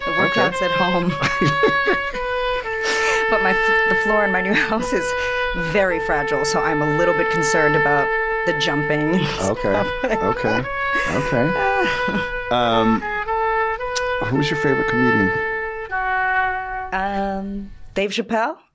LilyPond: \new Staff \with { instrumentName = "oboe" } { \time 4/4 \tempo 4 = 113 cis''4 c''4 cis''2 | b'4 a'2.~ | a'4 b'2 a'4~ | a'1~ |
a'2 b'4 a'8 b'8 | cis''4 b'2. | a'8 gis'8 a'4 b'4 a'4~ | a'2 fis'2 | }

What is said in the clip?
the workouts at home. but my the floor in my new house is very fragile, so I'm a little bit concerned about the jumping. Okay. Okay. Okay. Um, who's your favorite comedian? Um, Dave Chappelle.